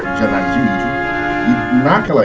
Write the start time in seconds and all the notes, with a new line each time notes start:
0.00 C#4 F4 G#4 F5
1.03 D4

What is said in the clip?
de análise de mídia. E naquela